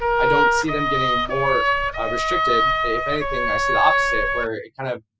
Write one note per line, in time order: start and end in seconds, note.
0.00 0.64 A#4
0.67 1.28 D#5
1.28 1.92 C#5
1.93 3.19 D#5
3.19 4.47 C#5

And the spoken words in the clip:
I, I don't see them getting more uh, restricted. If anything, I see the opposite, where it kind of